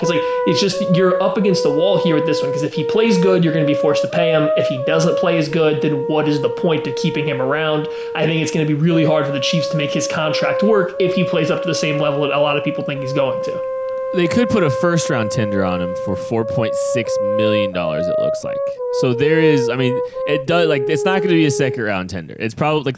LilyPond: \new Staff \with { instrumentName = "horn" } { \time 4/4 \tempo 4 = 88 b'4 cis''4 b'2 | ais'4 cis''4 dis''4 cis''4 | ais'1~ | ais'4 cis''2 c''4 |
cis''2. c''4~ | c''1 | cis''4 c''4 dis''4 cis''8 b'8 | ais'4 b'8 c''8 gis'2 | }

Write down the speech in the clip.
It's like it's just you're up against the wall here with this one because if he plays good, you're going to be forced to pay him. If he doesn't play as good, then what is the point of keeping him around? I think it's going to be really hard for the Chiefs to make his contract work if he plays up to the same level that a lot of people think he's going to. They could put a first round tender on him for four point six million dollars. It looks like. So there is. I mean, it does like it's not going to be a second round tender. It's probably like